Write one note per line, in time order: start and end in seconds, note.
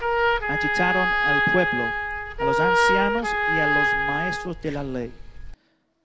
0.00 0.40 A#4
0.40 2.34 G#4
2.38 3.22 A#4
3.22 4.52 G#4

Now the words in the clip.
Agitaron al pueblo, a los ancianos y a los maestros de la ley.